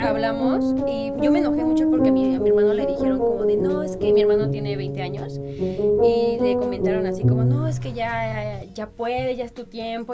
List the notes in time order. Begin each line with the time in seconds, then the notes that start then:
0.00 C#4
0.39 C4
0.78 C#4
1.18 D4
1.57 D#4
1.98 C4
2.38 G#3
2.78 C#4
2.99 C4
3.19 A#3
3.38 G#3
3.59 F#3
4.01 G#3
4.40 C#3
5.59 F#3
5.77 G#3
5.98 A#3
6.38 B3
6.81 F#3
7.22 B2